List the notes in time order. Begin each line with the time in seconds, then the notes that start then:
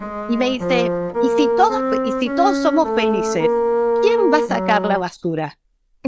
0.00 G#3
0.59 F3
1.13 A#3
1.68 C4
2.24 C#4
2.83 A3
3.37 A#3
4.48 F#3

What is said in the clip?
Y me dice, ¿y si todos, y si todos somos felices, quién va a sacar la basura?